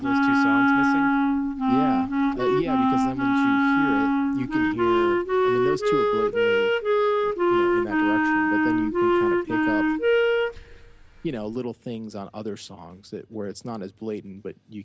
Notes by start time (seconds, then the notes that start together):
0.00 C#4
1.57 C4
2.07 C#4
2.36 F#4
2.63 C4
3.14 C#4
4.47 D#4
4.75 F4
5.25 F#4
5.78 G#4
6.32 A#4
6.82 G#4
7.36 F4
7.86 D#4
8.91 F4
9.46 D#4
9.99 A#4